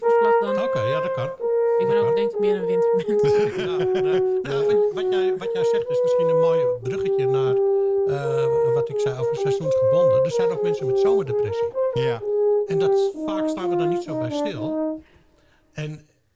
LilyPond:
\new Staff \with { instrumentName = "horn" } { \time 4/4 \tempo 4 = 128 ais'4 c''2 ais'4~ | ais'4 gis'8 ais'4 gis'4 fis'8~ | fis'4. gis'4 fis'4 ais'8~ | ais'8 b'2 g'4.~ |
g'4. ais'4. gis'8 ais'8 | g'8 c''4. ais'8 gis'8 g'4 | gis'8 ais'8 c''8 ais'8 gis'4 g'4 | dis'4 f'4 dis'8 d'8 dis'4 | }